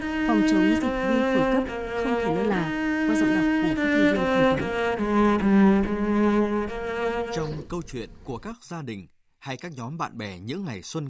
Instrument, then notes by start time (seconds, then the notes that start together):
cello
0.00 D#4
0.81 C4
1.68 A#3
2.52 D#4
3.76 D4
4.15 C4
4.60 A#3
4.97 G#3
5.41 G3
5.85 G#3
6.68 A#3